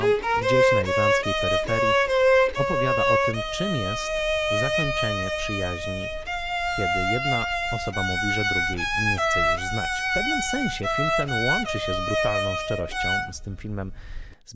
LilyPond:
\new Staff \with { instrumentName = "violin" } { \time 4/4 \tempo 4 = 144 gis'8 ais'8 c''4 cis''4 dis''4 | cis''4 c''4 cis''2 | dis''1~ | dis''2. f''4~ |
f''2. fis''4~ | fis''4 gis''4 e''4 fis''4~ | fis''2 e''4 fis''4 | dis''2. fis''4 | }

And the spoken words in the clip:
gdzieś na irlandzkiej peryferii, opowiada o tym, czym jest zakończenie przyjaźni, kiedy jedna osoba mówi, że drugiej nie chce już znać. W pewnym sensie film ten łączy się z brutalną szczerością z tym filmem z